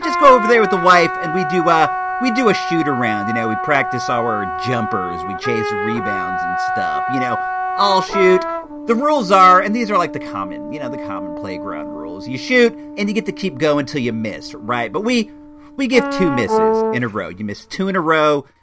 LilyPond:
\new Staff \with { instrumentName = "trombone" } { \time 4/4 \tempo 4 = 113 f'4 fis'2.~ | fis'1~ | fis'2~ fis'16 gis'4 fis'8.~ | fis'2.~ fis'16 e'8.~ |
e'16 d'2.~ d'8.~ | d'1~ | d'1~ | d'2 cis'4 a4 | }